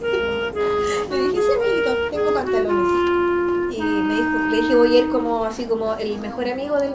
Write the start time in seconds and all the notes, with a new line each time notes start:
0.00 A#4
0.52 G#4
1.08 F#4
1.33 G#4
1.58 A#4
2.13 G#4
2.43 F#4
2.66 F4
3.77 D#4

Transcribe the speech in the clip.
le dije, sí, amiguito, tengo pantalones. Y me dijo, le dije, voy a ir como así como el mejor amigo del